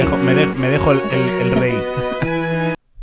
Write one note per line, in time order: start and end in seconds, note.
0.00 0.53 F#3
0.00 0.56 A#3
0.00 0.54 C#4
0.00 0.55 F#4
0.53 1.08 A#3
0.53 1.11 C#4
0.53 1.09 F#4
0.53 1.67 C#5
1.09 1.63 F#3
1.09 2.20 F#4
1.09 1.65 A#4
1.63 2.19 B3
1.63 2.75 B4
1.63 2.24 D#5
2.20 2.75 E3
2.20 2.48 E4
2.20 2.75 G#5
2.52 2.75 D#4